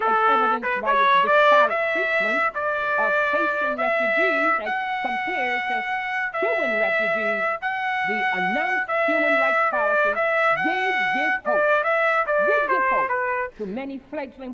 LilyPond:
\new Staff \with { instrumentName = "trumpet" } { \time 4/4 \tempo 4 = 142 a'4. b'8 cis''4 d''4 | e''2 d''2~ | d''4 e''2 fis''4~ | fis''2. e''4~ |
e''2 fis''2~ | fis''4 e''2 d''4 | e''4 fis''2 d''4 | e''4 d''4 c''4 b'4 | }